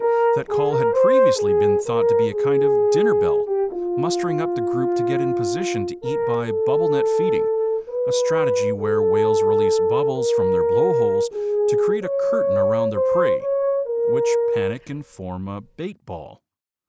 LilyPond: \new Staff \with { instrumentName = "horn" } { \time 4/4 \tempo 4 = 130 ais'4 gis'8 ais'8 c''4 gis'4 | ais'4 gis'2~ gis'8 g'8 | f'1~ | f'4 ais'4 a'2~ |
a'4 b'2 a'4~ | a'2 ais'2~ | ais'8 gis'4. cis''2 | c''4 cis''4 ais'2 | }